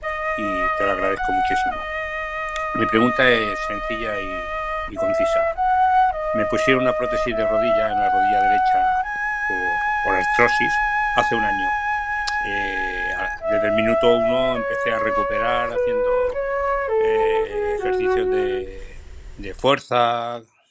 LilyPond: \new Staff \with { instrumentName = "flute" } { \time 4/4 \tempo 4 = 103 dis''2 fis''4 dis''4~ | dis''1~ | dis''8 e''4 fis''4 dis''4.~ | dis''8 e''4 fis''2 gis''8~ |
gis''1~ | gis''2. e''4~ | e''4 cis''2 b'4 | cis''4 a'4 gis'8 fis'4. | }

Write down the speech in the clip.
y te lo agradezco muchísimo. Mi pregunta es sencilla y, concisa. Me pusieron una prótesis de rodilla en la rodilla derecha por, por artrosis hace un año. Eh, desde el minuto uno empecé a recuperar haciendo eh, ejercicios de, fuerza,